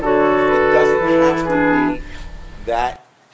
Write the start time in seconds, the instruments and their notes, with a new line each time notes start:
0.00 bassoon D3, clarinet F#4, oboe A4, flute C#5
0.48 flute B4
0.99 bassoon E3, clarinet E4
1.44 clarinet D4, oboe G#4